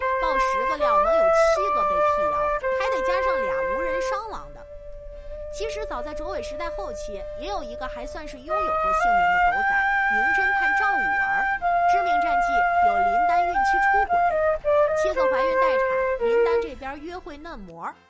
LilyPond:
\new Staff \with { instrumentName = "flute" } { \time 4/4 \tempo 4 = 115 c''4. d''8 e''4 d''4~ | d''4 c''2. | d''1~ | d''1~ |
d''16 dis''4 f''4 g''4.~ g''16~ | g''2~ g''16 f''4.~ f''16~ | f''2 g''4 f''8 dis''8 | d''8 dis''8 c''2 ais'4 | }